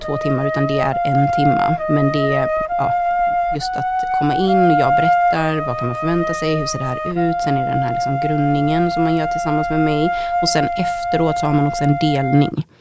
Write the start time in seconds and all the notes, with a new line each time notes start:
0.00 D#5
0.90 F5
1.78 D#5
2.67 F5
3.58 F#5
4.47 F5
5.34 D#5
7.15 F5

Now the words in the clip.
två timmar utan det är en timma. Men det är ja, just att komma in, jag berättar, vad kan man förvänta sig, hur ser det här ut, sen är det den här liksom grundningen som man gör tillsammans med mig och sen efteråt så har man också en delning.